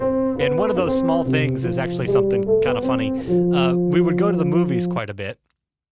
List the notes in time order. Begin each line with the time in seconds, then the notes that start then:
0.00 C4
0.38 B3
0.86 C4
1.25 C3
1.62 F3
2.06 G3
2.46 A3
2.65 B3
2.82 C4
3.27 F3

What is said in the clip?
And one of those small things is actually something kind of funny. Uh, we would go to the movies quite a bit,